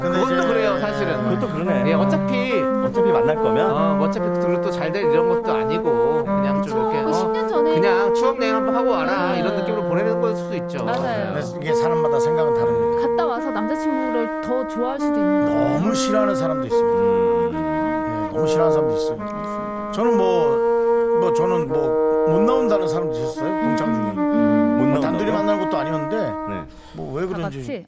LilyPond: \new Staff \with { instrumentName = "bassoon" } { \time 4/4 \tempo 4 = 72 c'4 gis4 g4 c'8 ais8 | a8 g8 f4 ais8 a8 ais8 g8 | a4 ais4 c'4 f4~ | f2 ais2 |
dis'2 d'4 c'4 | ais4 dis'4 dis4 gis4 | ais2 dis2 | dis'4 d'4 dis'2 | }